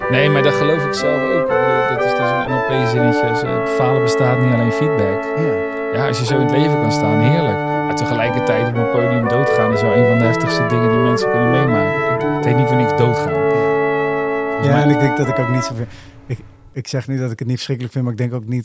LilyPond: <<
  \new Staff \with { instrumentName = "trumpet" } { \time 4/4 \tempo 4 = 122 d''2 e''4 fis''4 | g''4 a''8 g''8 fis''4 e''4~ | e''1~ | e''8. fis''2.~ fis''16~ |
fis''8. g''4 fis''8 e''8 d''4 e''16~ | e''4~ e''16 d''8 cis''4 d''4 e''16~ | e''8. fis''2~ fis''16 e''4~ | e''2 fis''4 e''4 | }
  \new Staff \with { instrumentName = "horn" } { \time 4/4 b'2 c''2 | d''4 a'2.~ | a'1~ | a'1~ |
a'8. b'4 cis''4 b'4~ b'16~ | b'8. a'8 gis'8 a'2~ a'16~ | a'1~ | a'1 | }
  \new Staff \with { instrumentName = "trombone" } { \time 4/4 g'2. a'4 | g'8 f'8 e'4 d'4 cis'4~ | cis'1~ | cis'8. d'2.~ d'16~ |
d'4.~ d'16 cis'4 fis'4 b16~ | b8. e'2 fis'4 e'16~ | e'4~ e'16 d'4.~ d'16 cis'4~ | cis'2 d'4 e'4 | }
  \new Staff \with { instrumentName = "tuba" } { \time 4/4 g2 c'4 b8 a8 | b4 cis'4 d'4 a4~ | a1~ | a8. d2. d'16~ |
d'8. b4 ais4 b8 a8 gis16~ | gis16 fis8 e4 a8 g8 fis8 e8 d16~ | d16 cis8 d2~ d16 a4~ | a2 d'4 cis'4 | }
>>